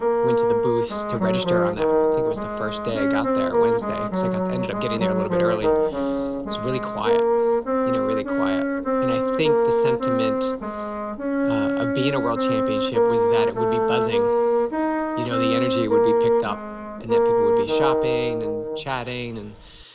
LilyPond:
\new Staff \with { instrumentName = "bassoon" } { \time 4/4 \tempo 4 = 102 ais4. gis8 fis8 f8 dis4 | gis4 cis'8 c'8 ais8 gis8 fis4 | gis8 fis8 f8 dis8 cis4 gis4 | ais4 c'4 cis'4 c'4 |
ais4 c'4 gis4 cis'4~ | cis'4 c'4 ais4 a4 | ais4 dis'4 c'4 ais4 | gis4 ais4 dis2 | }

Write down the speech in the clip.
went to the booth to register on that, I think it was the first day I got there, Wednesday, because I got ended up getting there a little bit early. It was really quiet, you know, really quiet. And I think the sentiment uh, of being a world championship was that it would be buzzing. You know, the energy would be picked up, and that people would be shopping and chatting and